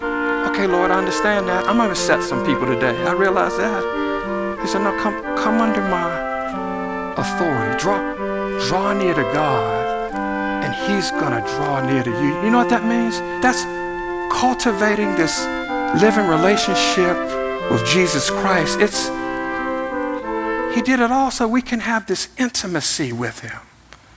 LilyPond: <<
  \new Staff \with { instrumentName = "flute" } { \time 4/4 \tempo 4 = 92 ais'4. c''8 d''4 c''4~ | c''4 d''2 c''4 | d''4 e''4 d''2~ | d''4. e''4 f''4 g''8~ |
g''2~ g''8 a''4.~ | a''1 | g''4 f''4 e''4 d''4~ | d''4 c''2. | }
  \new Staff \with { instrumentName = "oboe" } { \time 4/4 f'4 g'8 a'8 ais'4 a'8 ais'8 | c''4 ais'2 a'4 | g'2 a'4 g'4~ | g'8 b'4 c''2 b'8~ |
b'8 c''2.~ c''8~ | c''2. f''4~ | f''8 e''4 d''4 c''4. | b'4 g'2 a'4 | }
  \new Staff \with { instrumentName = "clarinet" } { \time 4/4 d'4 dis'4 f'2~ | f'2 g'8 f'8 e'4 | d'4 c'2 b8 c'8 | d'8 g'2 a'4 d'8~ |
d'8 e'8 f'8 g'8 e'8 f'4.~ | f'2~ f'8 g'8 f'8 e'8 | d'4 c'8 d'8 e'8 g'8 a'4 | g'8 f'8 e'4. d'8 e'4 | }
  \new Staff \with { instrumentName = "bassoon" } { \time 4/4 ais4 dis4 ais,4 f8 g8 | a8 f8 ais4 d'8 g8 a4 | b4 c'4 fis4 g8 a8 | b8 g4 c'8 b8 a4 g8~ |
g8 c'8 d'8 e'8 c'8 f4.~ | f4. f'4 e'8 d'8 c'8 | b8 g8 a8 b8 c'4 f4 | g4 c4 c'8 b8 a8 b8 | }
>>